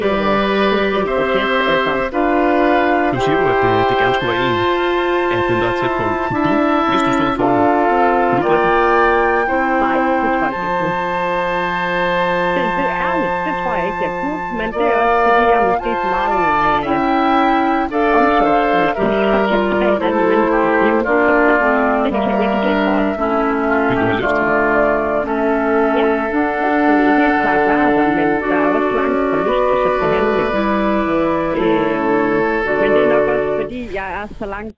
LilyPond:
<<
  \new Staff \with { instrumentName = "flute" } { \time 4/4 \tempo 4 = 57 d''4 e''4 f''4 g''4 | a''2. f''4 | g''2 a''2~ | a''2 f''4 a''4 |
g''4 f''4 e''8 d''8 c''4 | d''4 e''2 d''4 | e''4 fis''2 d''4~ | d''2 cis''4 d''4 | }
  \new Staff \with { instrumentName = "oboe" } { \time 4/4 b'4 c''4 b'4 c''4~ | c''2 e''4 a'4 | d''4 c''2.~ | c''2 d''4 c''8 d''8 |
e''4 d''8 c''8 ais'4 a'8 g'8 | f'4 ais'4 e'8 f'16 g'16 f'4 | a'1 | b'2 a'2 | }
  \new Staff \with { instrumentName = "clarinet" } { \time 4/4 g'2 f'4 g'4 | f'2 e'4 f'4~ | f'4 e'4 f'2~ | f'1 |
e'4 a'4 g'8 f'8 e'4 | d'8 c'8 ais8 d'8 cis'4 a4 | cis'4 d'2 fis'4~ | fis'4 e'2 fis'4 | }
  \new Staff \with { instrumentName = "bassoon" } { \time 4/4 g4 c'4 d'4 e'4 | f'4. e'8 d'8 cis'8 d'8 c'8 | ais4 c'4 f2~ | f2 ais4 f'4 |
cis'4 d'4 g4 a4 | ais8 a8 g4 a4 d4 | a4 d'4 d4 d'8 cis'8 | b8 a8 g8 e8 a4 d4 | }
>>